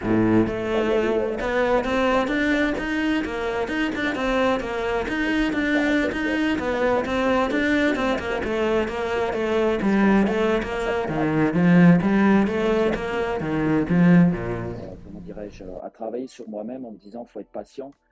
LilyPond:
\new Staff \with { instrumentName = "cello" } { \time 4/4 \tempo 4 = 130 a,4 a2 b4 | c'4 d'4 dis'4 ais4 | dis'8 d'8 c'4 ais4 dis'4 | d'4~ d'16 dis'4 b4 c'8.~ |
c'16 d'4 c'8 ais8 a4 ais8.~ | ais16 a4 g4 a8. ais4 | dis4 f4 g4 a4 | ais4 dis4 f4 ais,4 | }